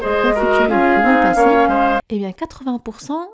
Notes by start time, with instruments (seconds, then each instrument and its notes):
0.00 bassoon G#3, clarinet G#4, oboe C5, flute D#5
0.35 clarinet F#4, oboe A#4
0.67 bassoon C#4, clarinet F4, oboe G#4, flute F5
1.02 bassoon C4, clarinet D#4
1.32 bassoon A#3, clarinet C#4, oboe C#5
1.67 bassoon G#3, oboe C5